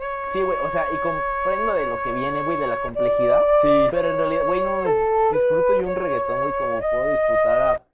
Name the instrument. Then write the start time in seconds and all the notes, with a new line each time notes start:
flute
0.00 C#5
2.95 D5
3.92 C#5
4.85 A4
5.32 B4
5.85 C#5
6.80 D#5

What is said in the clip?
Sí, güey. O sea, y comprendo de lo que viene, güey, de la complejidad. Sí. Pero en realidad, güey, no mames, disfruto yo un reggaetón, güey, como puedo disfrutar a